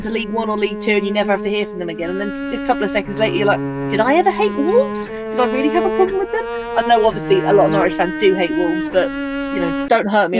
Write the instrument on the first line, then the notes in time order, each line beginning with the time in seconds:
cello
0.01 G#3
2.02 C#4
3.05 C#3
4.04 G#3
5.07 A3
6.10 A#3
7.12 D#3
7.88 D#4
8.94 C#4